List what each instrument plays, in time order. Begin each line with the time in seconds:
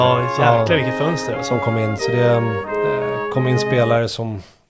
0.00 tuba C#4, trombone F4, horn G#4, trumpet C#5
0.65 tuba C4, trombone D#4, trumpet D#5
1.33 trombone C#4, tuba C#4, trumpet F5
1.98 tuba G3, trombone A#3, horn A#4, trumpet D#5
2.32 trumpet C#5
2.62 trombone D#4, horn G#4, trumpet C5
2.69 tuba G#3
3.00 trumpet C#5
3.33 tuba C3, trombone G#3, trumpet D#5
3.67 tuba C#3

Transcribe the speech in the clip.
Ja, jäklar vilket fönster alltså. Som kom in, så det eh, kom in spelare som